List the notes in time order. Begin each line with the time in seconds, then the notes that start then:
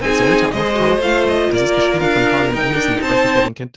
0.00 C4 D#4 G#4 G#5
0.51 G#3 G#4 C5 D#5
0.74 F#4
0.98 A3 F4 F5
1.27 D#5
1.50 A#3 A#4 D5
1.99 D4 F5
2.51 D#4 G5
2.74 D4
3.01 C4 C5 A5